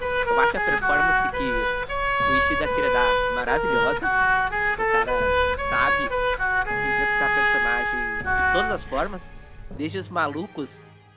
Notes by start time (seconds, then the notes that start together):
0.00 B4
0.25 A#4
0.56 G#4
0.81 F#4
1.32 B4
1.88 C#5
2.64 B4
3.46 A#4
4.01 F#4
4.50 G#4
4.78 A4
5.06 B4
5.57 C#5
6.10 B4
6.38 F#4
6.65 G#4
8.24 F#4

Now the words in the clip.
eu acho a performance que o Ishida Akira dá maravilhosa. O cara sabe interpretar personagem de todas as formas, desde os malucos